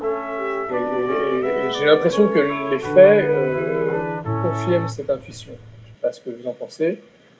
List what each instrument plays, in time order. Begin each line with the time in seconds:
0.00 tuba A3, trombone C#4, horn A4, trumpet E5
0.36 horn G4
0.67 tuba B3, trombone D4, horn F#4, trumpet D5
1.05 tuba A3, trombone C#4
1.40 tuba G#3, trombone B3, horn B4, trumpet E5
1.74 trumpet D5
2.10 tuba A3, trombone C#4, trumpet C#5
2.48 trombone E4, horn A4
2.81 tuba D3, trombone F#4, trumpet B4
3.19 trombone B3
3.51 tuba E3, trombone E4, horn G#4
3.91 trombone D4
4.23 tuba A2, trombone C#4, horn E4, trumpet A4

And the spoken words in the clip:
et, j'ai l'impression que les faits confirment cette intuition. Je ne sais pas ce que vous en pensez.